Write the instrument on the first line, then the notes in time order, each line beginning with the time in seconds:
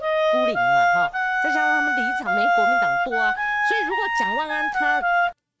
clarinet
0.00 D#5
0.54 F5
1.12 F#5
2.25 F5
3.09 F#5
3.36 G#5
3.89 A#5
4.47 G#5
4.73 F#5
5.01 F5